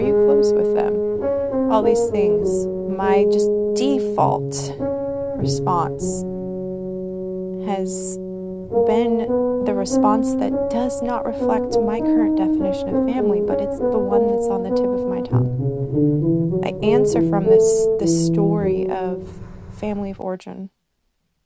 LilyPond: \new Staff \with { instrumentName = "tuba" } { \time 4/4 \tempo 4 = 100 gis2 cis'8 c'8 ais8 gis8 | fis4 gis2 cis4 | cis'4 cis4 fis2~ | fis2~ fis8 ais4 b8~ |
b8 c'4 cis'4. b8 ais8 | dis'4 cis'8 c'8 gis8 cis'8 b8 ais8~ | ais8 b4 b,8 cis8 d8 e8 fis8 | gis8 e8 a4 e4 fis4 | }